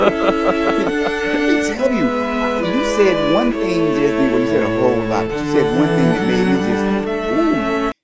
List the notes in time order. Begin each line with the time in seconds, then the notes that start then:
0.00 C#4 E4 A4 E5
0.86 D4 F#5
1.74 G#3 B3 B4 E5
2.61 E4 D5
3.52 A3 A4 C#5
4.41 A2
5.29 D3 D4 F#5
5.72 E3
6.17 F#3
6.59 G3
7.03 A3 E5
7.51 C#4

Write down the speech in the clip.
me, let me tell you you said one thing just then well you said a whole lot but you said one thing that made me just go ooh